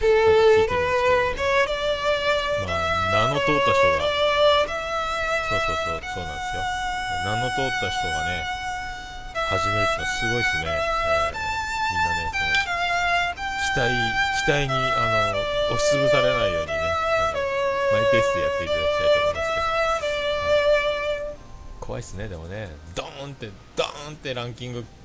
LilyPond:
\new Staff \with { instrumentName = "violin" } { \time 4/4 \tempo 4 = 90 a'4 b'4 cis''8 d''4. | e''4 cis''4 d''4 e''4~ | e''4 fis''2.~ | fis''2 e''4 fis''4 |
e''4 a''4. g''8 f''4 | g''2 e''4 d''4~ | d''4 e''4 cis''2 | d''4 e''4 d''2 | }